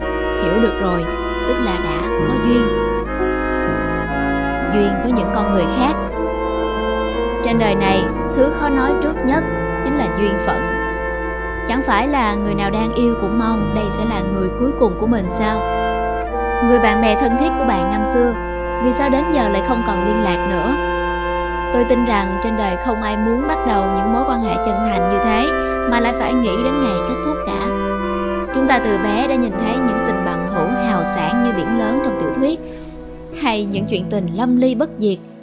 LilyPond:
<<
  \new Staff \with { instrumentName = "flute" } { \time 4/4 \tempo 4 = 59 dis''2 cis''4 dis''4 | f''4 dis''8 cis''8 c''4 cis''4~ | cis''4 c''2. | d''2. f''4 |
g''2 a''2~ | a''2. g''4 | f''4 e''4 d''2 | c''4 d''2 c''4 | }
  \new Staff \with { instrumentName = "oboe" } { \time 4/4 ais'4 b'4 ais'4 gis'4~ | gis'4 ais'4 c''4. a'8 | ais'4 a'2. | ais'2. c''4 |
d''4 c''2.~ | c''1~ | c''8 d''4 c''4. b'4 | g'4 a'4 g'2 | }
  \new Staff \with { instrumentName = "clarinet" } { \time 4/4 fis'4 f'2 dis'4 | cis'8 c'8 ais4 f'2~ | f'1~ | f'1~ |
f'4 e'4 f'2~ | f'2. g'4 | a'8 g'4. a'4 g'8 f'8 | e'4 c'4 b4 e'4 | }
  \new Staff \with { instrumentName = "bassoon" } { \time 4/4 dis'4 gis4 ais4 c'4 | cis'4 g4 a4 ais4 | ais,4 f2. | ais2. a4 |
ais4 c'4 f2~ | f2 f'4 e'4 | a8 b8 c'4 f4 g4 | c4 f4 g4 c4 | }
>>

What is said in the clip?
Hiểu được rồi, tức là đã có duyên. Duyên với những con người khác. Trên đời này, thứ khó nói trước nhất chính là duyên phận. Chẳng phải là người nào đang yêu cũng mong đây sẽ là người cuối cùng của mình sao? Người bạn bè thân thiết của bạn năm xưa, vì sao đến giờ lại không còn liên lạc nữa? Tôi tin rằng trên đời không ai muốn bắt đầu những mối quan hệ chân thành như thế, mà lại phải nghĩ đến ngày kết thúc cả. Chúng ta từ bé đã nhìn thấy những tình bằng hữu hào sản như biển lớn trong tiểu thuyết, hay những chuyện tình lâm ly bất diệt